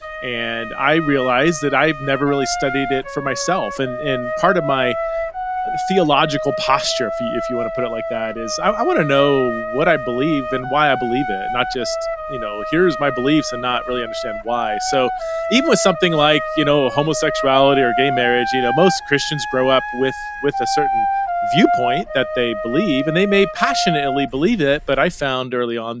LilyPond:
\new Staff \with { instrumentName = "flute" } { \time 4/4 \tempo 4 = 79 dis''2. f''4 | cis''4 dis''4 e''4 fis''4 | dis''4 e''2 dis''4~ | dis''2 fis''4. e''8 |
dis''2~ dis''8 e''8 fis''4 | e''4 dis''4 cis''8 dis''8 f''4 | g''4 gis''2 g''4 | f''4 dis''2 f''4 | }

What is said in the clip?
And I realized that I've never really studied it for myself. And, and part of my uh, theological posture, if you, if you want to put it like that, is I, I want to know what I believe and why I believe it, not just you know here's my beliefs and not really understand why. So even with something like you know homosexuality or gay marriage you know most christians grow up with with a certain viewpoint that they believe and they may passionately believe it but i found early on